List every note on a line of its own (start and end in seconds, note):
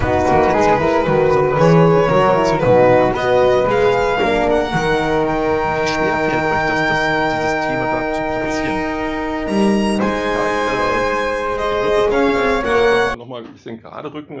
0.00 0.24 B3
0.00 0.78 D#4
0.00 0.53 F#4
0.00 1.57 B4
0.27 0.54 A#3
0.53 1.06 G#3
0.53 0.79 G#4
0.78 1.05 E4
0.78 1.04 A#4
1.04 1.57 D#3
1.04 1.56 F#4
1.04 2.09 B4
1.56 2.10 E3
1.56 2.09 G#4
1.56 2.59 C#5
2.09 2.63 F#3
2.09 2.34 F#4
2.09 2.61 A#4
2.34 2.60 E4
2.59 3.13 B2
2.59 3.16 D#4
2.59 3.11 B4
2.66 3.13 F#4
3.13 3.66 B3
3.13 4.18 B4
3.13 3.67 D#5
3.19 3.66 F#4
3.66 4.19 G#3
3.66 4.19 G#4
3.66 4.49 F5
4.19 4.73 A#3
4.19 4.72 D4
4.19 9.98 A#4
4.49 5.26 F#5
4.72 8.42 D#3
4.72 11.56 D#4
5.26 9.46 G5
8.44 9.47 D#4
9.46 9.99 G3
9.46 9.99 A#5
9.98 12.10 G#3
9.98 12.08 C5
9.98 11.57 G#5
11.56 12.62 G#4
11.56 12.10 D#5
12.10 12.36 C#4
12.10 13.14 C#5
12.10 12.63 F5
12.36 12.62 C4
12.64 13.14 A#3
12.64 13.14 A#4
12.64 13.14 F#5